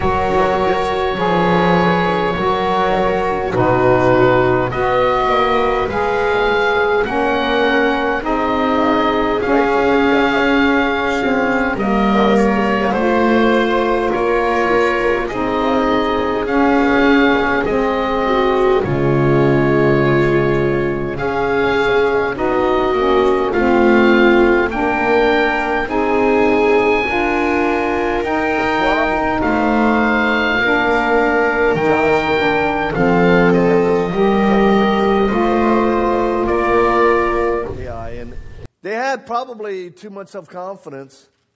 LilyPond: <<
  \new Staff \with { instrumentName = "oboe" } { \time 4/4 \tempo 4 = 51 cis''2. b'4 | dis''4 f''4 fis''4 dis''4 | f''2 dis''8 cis''8 c''4 | cis''4 dis''4 f''4 dis''4 |
cis''2 f''4 dis''4 | f''4 g''4 gis''2 | g''4 f''2 g''4 | f''8 dis''2~ dis''8 d''4 | }
  \new Staff \with { instrumentName = "viola" } { \time 4/4 ais'4 b'4 ais'4 fis'4 | b'2 ais'4 gis'4~ | gis'2 ais'4 c''4 | ais'4 gis'2~ gis'8 fis'8 |
f'2 gis'4 fis'4 | f'4 ais'4 gis'4 ais'4~ | ais'4 c''4 ais'2 | a'4 ais'4 c''4 ais'4 | }
  \new Staff \with { instrumentName = "saxophone" } { \time 4/4 fis'4 gis'4 fis'4 dis'4 | fis'4 gis'4 cis'4 dis'4 | cis'4. c'8 ais4 f'4~ | f'4 dis'4 cis'4 c'4 |
gis2 cis'4 dis'8 cis'8 | c'4 d'4 dis'4 f'4 | dis'2 d'4 dis'8 d'8 | c'4 g'4 f'2 | }
  \new Staff \with { instrumentName = "double bass" } { \time 4/4 fis4 f4 fis4 b,4 | b8 ais8 gis4 ais4 c'4 | cis'2 g4 a4 | ais4 c'4 cis'4 gis4 |
cis2 cis'4 b8 ais8 | a4 ais4 c'4 d'4 | dis'4 a4 ais4 dis4 | f4 g4 a4 ais4 | }
>>